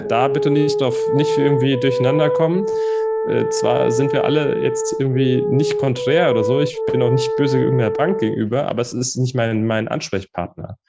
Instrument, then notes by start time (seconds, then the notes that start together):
horn
0.00 G#4
0.85 A4
1.71 B4
2.52 A4
5.09 G#4
5.93 B4
6.73 A4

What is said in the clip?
da bitte nicht drauf, nicht irgendwie durcheinander kommen. Äh, zwar sind wir alle jetzt irgendwie nicht konträr oder so, ich bin auch nicht böse irgendeiner Bank gegenüber, aber es ist nicht mein, mein Ansprechpartner.